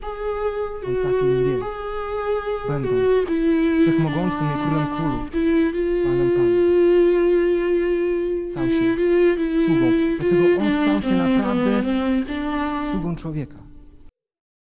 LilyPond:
\new Staff \with { instrumentName = "viola" } { \time 4/4 \tempo 4 = 147 gis'2 fis'2 | gis'2. fis'4 | e'2 d'2~ | d'4 e'4 f'2~ |
f'1~ | f'4 e'4 f'4 e'4~ | e'4 f'4 d'4 c'4 | b4 c'4 d'2 | }